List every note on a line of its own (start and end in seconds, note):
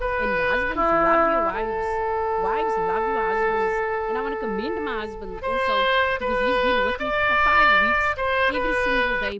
0.00 0.75 B4
0.75 1.53 E4
1.53 5.42 A4
5.42 6.19 C5
6.20 6.98 B4
6.98 8.15 D5
8.16 8.53 C5
8.53 9.31 B4